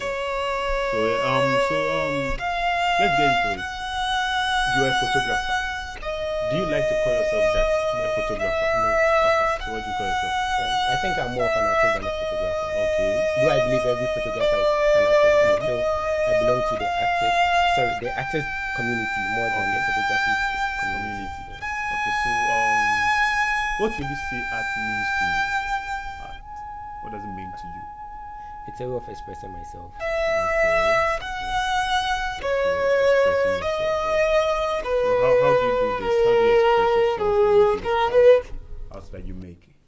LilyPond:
\new Staff \with { instrumentName = "violin" } { \time 4/4 \tempo 4 = 50 cis''2 f''4 fis''4~ | fis''4 dis''2 e''4 | fis''4. e''8 dis''2 | d''4 dis''4 f''4 g''4~ |
g''2 gis''2 | g''2 gis''2~ | gis''4 e''4 fis''4 cis''4 | dis''4 b'4 ais'4 gis'8 ais'16 b'16 | }